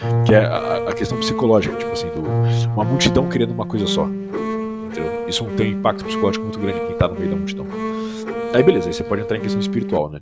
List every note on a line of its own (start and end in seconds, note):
0.00 0.56 A#2
0.57 1.10 A#3
1.10 1.66 A3
1.70 2.25 A#3
2.25 2.81 A#2
2.81 3.77 F3
3.77 4.33 G3
4.36 4.92 A3
4.92 5.47 A#3
5.47 6.03 G3
6.04 6.59 A3
6.59 7.14 A#3
7.14 7.70 G3
7.71 8.27 A3
8.29 9.38 A#3
9.38 9.94 G3